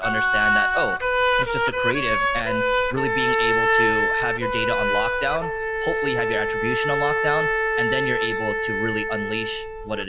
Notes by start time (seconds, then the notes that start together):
0.01 F#4
1.00 B4
1.46 A#4
1.72 B4
1.93 C#5
2.44 B4
2.96 A4
4.41 B4
5.40 A4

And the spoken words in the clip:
to understand that, oh, it's just a creative and really being able to have your data on lockdown hopefully have your attribution on lockdown and then you're able to really unleash what it